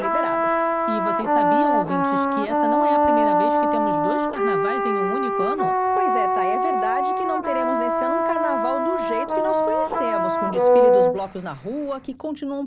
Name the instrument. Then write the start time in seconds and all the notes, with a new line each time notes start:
trombone
0.00 E4
1.24 D4
1.87 C#4
2.49 D4
4.34 G4
5.58 F#4
7.43 E4
9.28 D#4
9.94 E4
10.53 B3